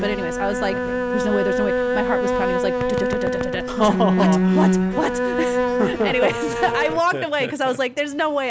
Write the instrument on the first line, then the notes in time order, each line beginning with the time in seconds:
cello
0.00 B3
3.88 F#3
4.92 B3
5.95 A#3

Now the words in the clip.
But anyways, I was like, Okay. "There's no way. There's no way." My heart was pounding. It was like, "Da-da-da-da-da-da." I was like, "What? What? What?" anyways, I walked away because I was like, "There's no way.